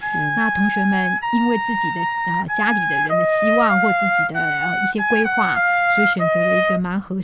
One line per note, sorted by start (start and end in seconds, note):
0.00 1.21 G#5
1.21 2.45 A#5
2.47 3.09 G#5
3.09 3.69 D#5
3.69 4.31 F5
4.33 4.95 F#5
4.97 5.24 G#5
5.24 5.55 F#5
5.55 6.17 F5
6.18 6.80 D#5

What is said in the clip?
嗯。那同学们因为自己的呃家里的人的希望或自己的呃一些规划，所以选择了一个蛮合。